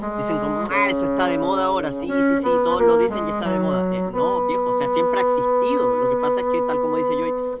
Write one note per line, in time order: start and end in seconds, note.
0.00 0.68 G#3
0.68 2.06 C#3
2.07 2.41 C#4
2.42 2.76 B3
2.77 3.08 A#3
3.08 3.43 G#3
3.43 4.12 F#3
4.12 7.57 B3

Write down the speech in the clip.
dicen como, ah, eso está de moda ahora, sí, sí, sí, todos lo dicen y está de moda. Eh, no, viejo, o sea, siempre ha existido. Lo que pasa es que, tal como dice Joy,